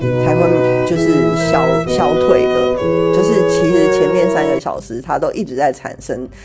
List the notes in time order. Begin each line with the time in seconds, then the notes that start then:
0.00 B2 D#4 F#4 B4
0.92 E3 E4 G#4 E5
1.39 A#4
1.83 B3 F#4 B4 D#5
2.77 E3 G#4 C#5
3.68 F#3 F#4 A#4
4.16 E4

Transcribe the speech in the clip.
才会就是消消退的，就是其实前面三个小时它都一直在产生